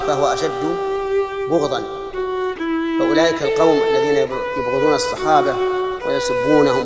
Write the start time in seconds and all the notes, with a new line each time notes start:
0.00 G4
2.13 F#4
2.58 E4
3.42 A4
4.30 B4
5.17 F#4
6.00 B4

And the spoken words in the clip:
فهو أشد بغضا. فأولئك القوم الذين يبغضون الصحابة ويسبونهم